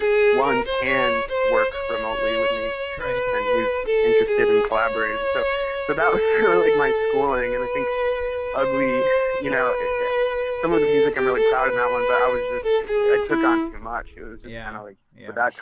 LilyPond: \new Staff \with { instrumentName = "violin" } { \time 4/4 \tempo 4 = 140 gis'4 ais'8 c''8 cis''4 c''4 | cis''2. b'4~ | b'4 a'4 gis'4 cis''4~ | cis''2 a'2~ |
a'4 b'2. | c''2 b'2~ | b'4 a'4 g'8 a'8 b'4~ | b'4. a'8 gis'4 e'4 | }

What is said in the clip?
one can work remotely with me right and who's interested in collaborating so so that was really like my schooling and i think ugly you know it, some of the music i'm really proud of in that one but i was just i took on too much it was just yeah. kind of like yeah, for that sure.